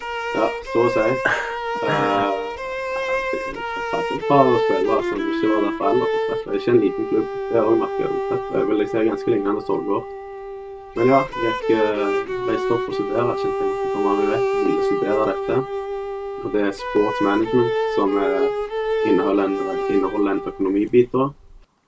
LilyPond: \new Staff \with { instrumentName = "violin" } { \time 4/4 \tempo 4 = 93 ais'4 c''4 ais'2 | c''4. ais'4 a'4 g'16 f'16 | e'4 a'4 g'2~ | g'1~ |
g'4 c''8 b'8 a'8 g'8 fis'4 | g'1~ | g'2 b'4 a'4 | gis'4 a'4 g'2 | }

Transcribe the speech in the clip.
Ja, så å si. Eh, ja, det treff hadde et par spillere som ikke var der for alder for treff. treffe. er ikke en liten klubb. Det er òg merka ut treff. Jeg vil si ganske lignende solgård. Men ja, jeg gikk, eh, reiste opp for å studere. Jeg kjente jeg måtte komme meg vekk. Ville studere dette. Og det er sports management, som eh, inneholder en, eh, inneholder en økonomibit. da.